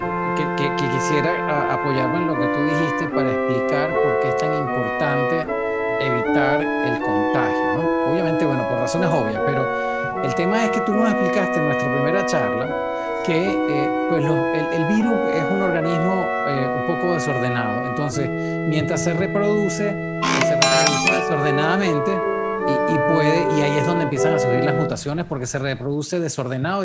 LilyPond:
<<
  \new Staff \with { instrumentName = "trumpet" } { \time 4/4 \tempo 4 = 77 c''2. d''4 | e''2 dis''4 e''4 | fis''8 gis''8 a''4 gis''2 | fis''4 e''4 dis''2~ |
dis''16 fis''2 gis''4 fis''8.~ | fis''16 e''4 dis''2 e''8.~ | e''2. d''4 | cis''4 d''4 b'4 e''4 | }
  \new Staff \with { instrumentName = "horn" } { \time 4/4 a'2. b'4 | c''2 b'4 a'4~ | a'4 b'2 cis''4~ | cis''4 ais'4 b'2~ |
b'8. ais'8 b'2 cis''8.~ | cis''4~ cis''16 b'2~ b'8.~ | b'2. a'4~ | a'2. g'4 | }
  \new Staff \with { instrumentName = "trombone" } { \time 4/4 f'1 | g'4 fis'2 e'4 | d'8 e'8 fis'4 e'2 | fis'1~ |
fis'16 e'4 fis'4 e'4 cis'8.~ | cis'16 fis'2. gis'8.~ | gis'2. fis'4 | e'4 d'2 b4 | }
  \new Staff \with { instrumentName = "tuba" } { \time 4/4 f2 f'8 dis'8 d'4 | c'4 a4 b4 cis'4 | d'4 dis'4 e'8 dis'8 cis'8 b8 | ais4 fis4 b2~ |
b16 cis'4 dis'4 e'4 ais8.~ | ais4~ ais16 b2 e8.~ | e2. fis8 g8 | a8 g8 fis8 d8 g8 fis8 g8 e8 | }
>>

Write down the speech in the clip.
que, que, quisiera apoyarme en lo que tú dijiste para explicar por qué es tan importante evitar el contagio, ¿no? Obviamente, bueno, por razones obvias, pero el tema es que tú nos explicaste en nuestra primera charla que eh, pues el, virus es un organismo eh, un poco desordenado. Entonces, mientras se reproduce, se reproduce desordenadamente y, puede, y ahí es donde empiezan a surgir las mutaciones porque se reproduce desordenado